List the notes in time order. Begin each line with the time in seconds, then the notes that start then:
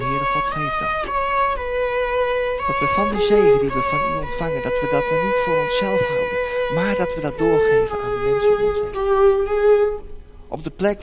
0.00 C#5
0.51 D#5
1.07 C#5
1.56 B4
2.59 C#5
3.14 G#4
3.69 C#5
4.22 B4
7.38 A4
7.88 G#4
8.94 G4
9.46 G#4